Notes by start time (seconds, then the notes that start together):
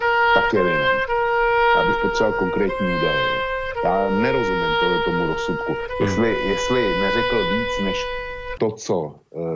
0.00 A#4
0.54 C5
1.08 A#4
2.68 C5
3.75 A#4
5.88 B4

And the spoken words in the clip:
tak je vinen. Já bych potřeboval konkrétní údaje. Jo. Já nerozumím to, tomu rozsudku. Hmm. Jestli, jestli neřekl víc než to, co